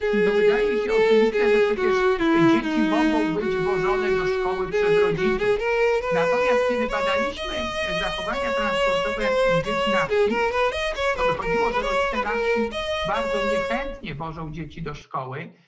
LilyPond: \new Staff \with { instrumentName = "violin" } { \time 4/4 \tempo 4 = 137 gis'2 a'4 gis'4 | fis'4 e'4 dis'4.~ dis'16 fis'16~ | fis'2~ fis'8. gis'4 fis'16~ | fis'16 gis'8 ais'4 b'2 cis''16~ |
cis''8. dis''2~ dis''16 cis''4~ | cis''4 c''4 cis''4 gis'8 ais'8 | b'8 dis''8 cis''8 b'8 ais'8. b'16 cis''8. b'16 | ais'4 dis''4 cis''2 | }